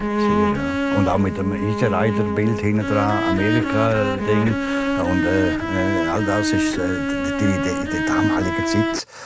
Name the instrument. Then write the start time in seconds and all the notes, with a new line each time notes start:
cello
0.00 G#3
0.55 C#4
1.14 G#3
2.81 C#4
3.09 E4
3.36 D#4
3.63 C#4
3.92 C4
4.19 G#3
4.49 C#4
5.05 D#4
5.59 E4
6.17 D#4
6.75 C#4
7.86 D#4
8.40 E4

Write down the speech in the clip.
Sehr, ja. Und auch mit dem Easy Rider-Bild hinten dran, Amerika-Ding. Und äh, äh, all das ist äh, natürlich in der damaligen Zeit.